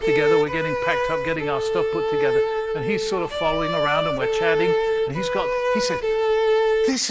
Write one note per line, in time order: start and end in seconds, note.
0.01 0.46 A4
0.46 1.37 B4
1.39 3.30 A4
3.30 4.20 D5
4.20 5.11 A4
5.14 6.01 B4
6.01 6.92 A4